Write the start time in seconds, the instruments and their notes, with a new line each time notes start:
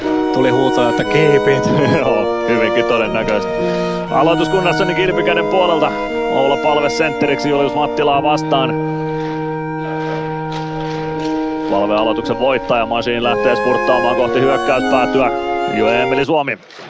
0.00 tuba D#4, horn F#4, saxophone A#4, violin F#5
0.99 tuba G#3, horn D#4, saxophone B4
1.78 violin G#5
2.01 tuba A#3, horn F4, saxophone A#4, violin D5
3.04 tuba F#3, horn A#3, violin D#5
3.57 tuba F3
4.07 tuba D#3, horn D#4, violin F#5
5.07 tuba G#3, saxophone B4, violin F5
6.07 tuba A#3, saxophone A#4
7.11 horn D4
8.11 tuba D#3, horn D#4, violin G5
11.15 tuba D#4
12.22 tuba C#4
13.21 tuba G#3, saxophone C5, violin G#5
13.72 horn F4
14.21 tuba A#3, saxophone C#5, violin F#5
14.73 tuba C4, horn D#4, saxophone G#4
15.22 tuba C#4, horn F4, violin F5
15.74 horn G4, saxophone A#4